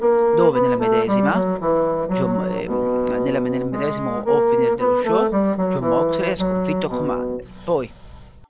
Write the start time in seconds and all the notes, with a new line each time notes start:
0.00 A#3
0.52 B3
0.78 A3
1.06 G3
1.32 F#3
1.60 E3
2.08 F#3
2.66 B2
3.71 G#3
4.24 A#3
4.78 B3
5.03 A3
5.31 G3
5.57 F#3
5.80 E3
6.38 F#3
6.87 B2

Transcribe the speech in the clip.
dove nella medesima John, eh, nella, nel medesimo opener dello show John Moxley ha sconfitto Commander. Poi